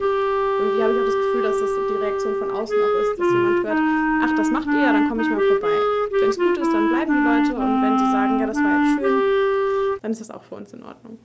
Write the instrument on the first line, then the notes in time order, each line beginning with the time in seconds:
clarinet
0.00 G4
2.67 G#4
3.17 F4
3.65 D#4
4.63 D4
5.15 D#4
5.36 G4
5.59 G#4
6.10 G4
6.36 F4
6.57 E4
7.05 D4
7.55 C4
8.51 D4
9.00 G4